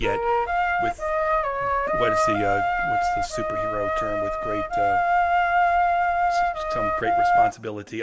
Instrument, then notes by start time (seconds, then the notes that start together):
flute
0.02 A#4
0.46 F5
0.98 D#5
1.43 C#5
1.87 D#5
2.34 F5
3.29 D#5
4.69 F5
6.54 D#5
7.03 F5